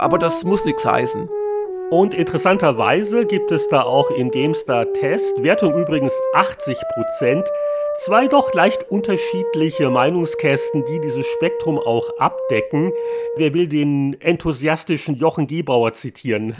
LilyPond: \new Staff \with { instrumentName = "horn" } { \time 4/4 \tempo 4 = 142 e'4 a'2 gis'4 | fis'2 b'8 a'8 gis'4~ | gis'4 b'4 a'4 g'4~ | g'4 d''4 c''4. d''8 |
e''4 d''2 c''4~ | c''4 ais'2 c''4 | ais'1~ | ais'4 c''4 ais'2 | }